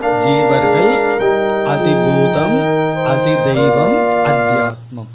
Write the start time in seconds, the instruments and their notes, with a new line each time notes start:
0.00 tuba A#3, trombone D4, horn A#4, trumpet F5
0.58 tuba G#3
1.19 tuba G3, trombone D#4, trumpet G5
1.76 tuba F3, horn G#4
2.36 tuba D#3, horn A#4
2.95 horn C5
3.53 tuba A#3, trombone F4, horn D5, trumpet F5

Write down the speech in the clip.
ஜீவர்கள் அதிபூதம் அதி தெய்வம் அத்தியாத்மம்.